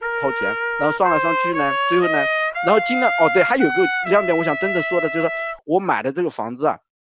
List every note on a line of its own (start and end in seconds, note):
0.01 1.02 A#4
1.03 1.53 C5
1.53 2.01 C#5
2.01 2.52 D#5
2.54 3.56 F5
3.58 4.05 F#5
4.05 5.57 E5